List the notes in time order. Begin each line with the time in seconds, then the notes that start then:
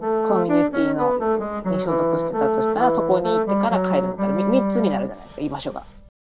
0.00 A3
0.47 D4
0.72 C#4
0.97 B3
1.19 A3
1.39 G#3
1.64 F#3
1.86 E3
2.32 A3
2.76 E3
3.22 A3
3.46 G3
3.69 F#3
4.17 G3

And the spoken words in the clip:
コミュニティの に所属してたとしたら、そこに行ってから帰るんだったら 3, 3つになるじゃないですか、居場所が。